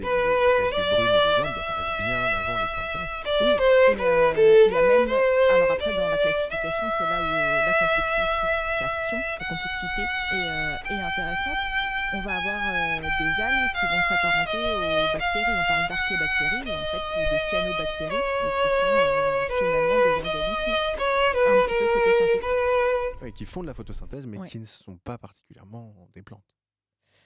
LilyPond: \new Staff \with { instrumentName = "violin" } { \time 4/4 \tempo 4 = 83 b'4 d''4 e''2~ | e''8 d''8 c''8 b'8 a'8 b'8 c''4 | d''4 e''2.~ | e''4 fis''2 g''4~ |
g''4 gis''4 g''4 f''4 | dis''4 f''4 fis''4 dis''4~ | dis''4 cis''2 b'4 | dis''4 cis''8 b'8 ais'4 b'4 | }